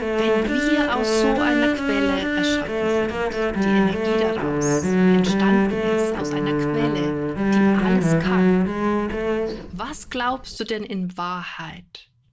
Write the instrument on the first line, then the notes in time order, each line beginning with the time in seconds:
cello
0.00 A3
0.47 D4
0.93 A3
1.36 D4
1.76 C#4
2.20 D4
2.67 A3
3.09 A#3
3.32 A3
3.55 G3
3.93 A3
4.41 D3
4.82 F#3
5.28 G3
5.70 A3
6.19 D3
7.36 G3
7.80 F#3
8.01 E3
8.23 F#3
8.65 G#3
9.11 A3